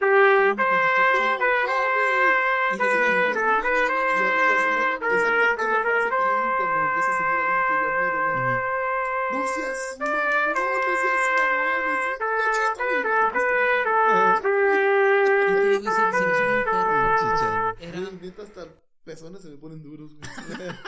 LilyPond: \new Staff \with { instrumentName = "trumpet" } { \time 4/4 \tempo 4 = 108 g'4 c''4. b'8 c''4~ | c''4 b'4 a'8 b'8 c''4~ | c''4 ais'4 a'8 ais'8 c''4~ | c''1~ |
c''2 d''4 c''4~ | c''2 a'4 b'8 a'8 | b'4 a'4 g'2~ | g'8 a'8 b'4 a'2 | }